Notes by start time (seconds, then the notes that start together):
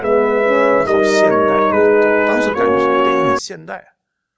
0.00 G#3 B3 B4 E5
0.43 C#4
0.83 G3 D#4 A#4 D#5
1.29 C#5
1.70 G#3 G#4 B4
2.54 A#3 C#4 F#4 C#5